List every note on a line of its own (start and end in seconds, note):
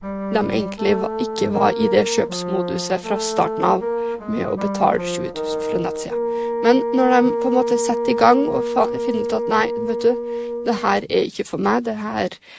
0.02 0.77 G3
0.77 1.52 A3
1.52 2.28 A#3
2.28 3.02 F3
3.02 3.78 A3
3.79 4.17 A#3
4.19 4.56 G#3
4.56 4.94 G3
4.95 5.33 F3
5.33 6.08 D#3
6.08 11.01 A#3